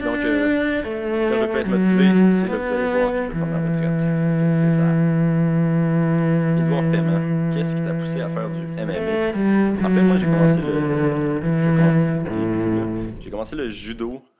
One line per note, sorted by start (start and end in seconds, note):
0.00 0.83 D4
0.84 1.64 A3
1.64 2.47 F#3
2.47 3.31 B3
3.33 8.94 E3
8.94 9.34 A3
9.34 9.75 G3
9.80 10.21 F#3
10.21 10.61 E3
10.61 11.42 D3
11.42 12.25 E3
12.28 13.12 A2